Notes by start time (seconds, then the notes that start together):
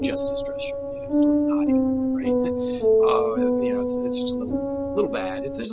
0.00 C#4
1.09 D4
1.65 C4
2.23 B3
2.79 A3
3.34 B3
4.50 C#4